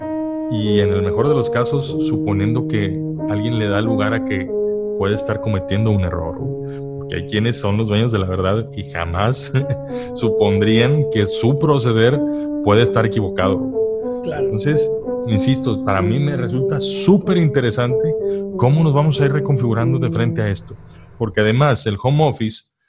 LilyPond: \new Staff \with { instrumentName = "tuba" } { \time 4/4 \tempo 4 = 94 dis'4 gis4 ais4 dis4~ | dis4 dis'4 c'4 gis4 | cis'2 cis2~ | cis2. cis'8 b8 |
a2. d'4 | g4 c'8 a8 b8 g8 a8 b8 | c'4 f4 g4 gis4 | a8 g8 fis4 g4 e4 | }